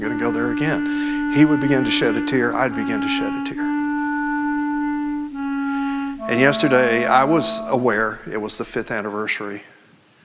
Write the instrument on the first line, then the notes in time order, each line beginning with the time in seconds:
clarinet
0.00 D4
2.67 C#4
3.54 D4
5.30 C#4
6.17 A3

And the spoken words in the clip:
going to go there again. He would begin to shed a tear, I'd begin to shed a tear. And yesterday, I was aware it was the fifth anniversary.